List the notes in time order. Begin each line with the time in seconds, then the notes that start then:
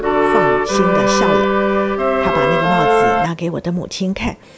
0.00 D3 F#4 A4 D5
0.67 G3 G4 B4
1.96 C4 C5 E5
2.30 B3
2.62 A3 A4 F5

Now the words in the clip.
放心的笑了。他把那个帽子拿给我的母亲看，